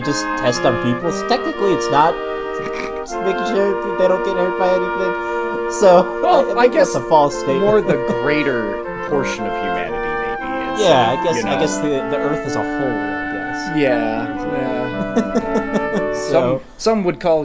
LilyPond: <<
  \new Staff \with { instrumentName = "flute" } { \time 4/4 \tempo 4 = 117 c''4 d''4 dis''4 d''4 | dis''2 f''4 d''4~ | d''1~ | d''2~ d''16 c''4 d''8.~ |
d''4~ d''16 c''4 f''4 g''8.~ | g''4~ g''16 a''4 g''8 e''4~ e''16~ | e''16 fis''2.~ fis''8.~ | fis''4 e''4. d''4. | }
  \new Staff \with { instrumentName = "oboe" } { \time 4/4 gis'2 ais'2~ | ais'2 c''4 ais'4~ | ais'1~ | ais'2~ ais'16 c''4 ais'8.~ |
ais'4~ ais'16 a'8 ais'8 c''4 d''8.~ | d''16 c''2 b'4 a'8.~ | a'1 | b'2 a'2 | }
  \new Staff \with { instrumentName = "clarinet" } { \time 4/4 dis'4 f'4 g'4 f'4 | g'2 f'2~ | f'1~ | f'1~ |
f'1~ | f'16 e'4 f'8 e'8 d'4 cis'8.~ | cis'16 d'2.~ d'8.~ | d'2 cis'4 fis'4 | }
  \new Staff \with { instrumentName = "bassoon" } { \time 4/4 gis4 f4 g8 gis8 ais4 | dis2 a4 ais4~ | ais1~ | ais2~ ais16 a4 ais8.~ |
ais4~ ais16 f8 g8 a4 ais8.~ | ais16 c'4 f4 g4 a8.~ | a16 d2~ d8. d'8 cis'8 | b8 a8 g4 a4 d4 | }
>>